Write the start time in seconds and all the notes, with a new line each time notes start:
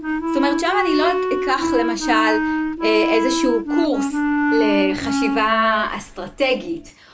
0.00 D#4
0.19 E4
0.65 F#4
1.56 E4
1.97 D#4
2.77 E4
3.64 D4
3.88 C#4
4.10 D4
4.99 C#4
5.43 A3